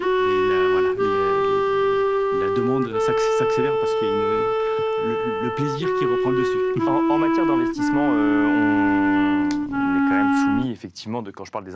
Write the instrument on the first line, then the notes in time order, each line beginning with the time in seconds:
clarinet
0.00 F#4
0.95 G4
2.90 A4
5.80 F#4
6.76 E4
7.75 D4
9.68 C#4